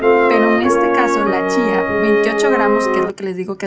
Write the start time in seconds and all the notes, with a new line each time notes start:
0.00 A3 C4 F4 F5
0.31 D#5
0.61 A#3 C#4 C#5
1.24 F#3 A#4 D#5
1.88 G#3 G#4
2.47 C4
2.81 F#4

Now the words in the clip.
Pero en este caso, la chía, 28 gramos, que es lo que les digo que